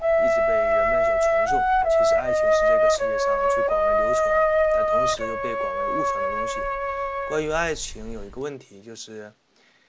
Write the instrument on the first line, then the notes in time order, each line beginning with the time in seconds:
flute
0.00 E5
1.46 F#5
1.84 E5
2.23 D#5
2.98 C#5
3.68 D#5
5.19 C#5